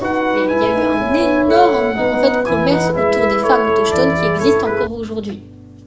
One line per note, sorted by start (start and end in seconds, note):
0.00 0.49 D#4
0.00 0.49 F#4
0.00 0.98 B4
0.00 0.48 F#5
0.48 0.73 E4
0.48 1.95 E4
0.48 1.46 G#5
0.73 0.98 D#4
0.98 1.19 C#4
0.98 1.96 C#5
1.19 1.44 B3
1.47 1.96 A3
1.47 2.45 F#5
1.95 2.46 B3
1.95 2.44 D#4
1.95 3.66 B4
2.45 2.94 E3
2.45 2.69 E4
2.45 2.69 G#5
2.70 2.93 D#4
2.70 2.94 F#5
2.93 3.43 G#3
2.93 4.87 E4
2.93 3.43 E5
3.43 3.91 A3
3.43 3.91 C#5
3.66 4.15 A4
3.91 4.38 E3
3.91 4.39 D5
4.17 4.40 G#4
4.38 4.87 A3
4.38 4.65 A4
4.38 4.63 C#5
4.65 4.87 G#4
4.65 4.87 B4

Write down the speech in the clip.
il y a eu un énorme en fait commerce autour des femmes autochtones qui existe encore aujourd'hui.